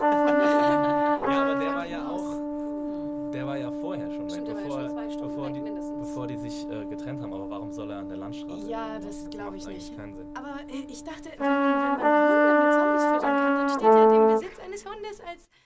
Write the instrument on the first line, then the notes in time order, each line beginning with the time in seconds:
trombone
0.00 D4
1.24 C#4
1.84 D4
11.39 C#4
12.02 D4
13.23 C#4
13.81 A3